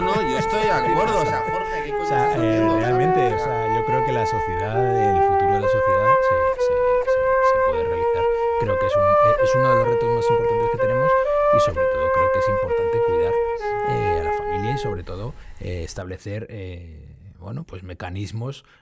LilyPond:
\new Staff \with { instrumentName = "flute" } { \time 4/4 \tempo 4 = 128 a'1 | gis'4 e'4 fis'4 a'4~ | a'2 g'2 | c''2 b'4 c''4~ |
c''8 ais'2 c''8 d''4 | c''4 ais'2 c''4 | d''4 c''2 ais'4~ | ais'4 gis'2. | }